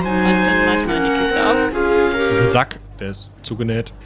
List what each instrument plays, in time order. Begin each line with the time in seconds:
0.00 cello F#3, clarinet D#4, viola C5, oboe G#5
0.48 cello G#3
0.87 cello A#3, clarinet C#4, viola A#4, oboe F#5
1.29 cello C4, clarinet D#4
1.71 cello C#4, clarinet F4, viola G#4, oboe F5
2.13 clarinet G4, viola A#4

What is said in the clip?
Und dann mache ich mal die Kiste auf. Es ist ein Sack, der ist zugenäht.